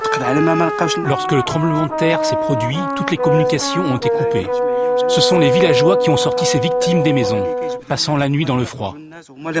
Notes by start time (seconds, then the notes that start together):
0.00 A4
0.23 G#4
1.04 F#4
1.48 E4
1.89 D#4
2.72 C#4
3.15 B3
3.58 C#4
4.00 A#3
4.43 B3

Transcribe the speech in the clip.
Lorsque le tremblement de terre s'est produit, toutes les communications ont été coupées. Ce sont les villageois qui ont sorti ces victimes des maisons, passant la nuit dans le froid.